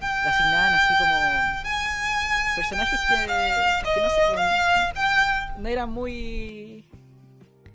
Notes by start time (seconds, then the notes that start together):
0.00 G5
1.64 G#5
2.72 G5
3.28 F5
3.84 D#5
4.36 F5
4.95 G5